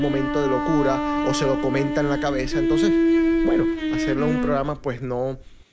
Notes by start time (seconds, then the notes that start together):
0.00 D4
2.51 E4
3.77 D#4
4.17 B3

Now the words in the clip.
momento de locura o se lo comenta en la cabeza. Entonces, bueno, hacerlo un programa pues no,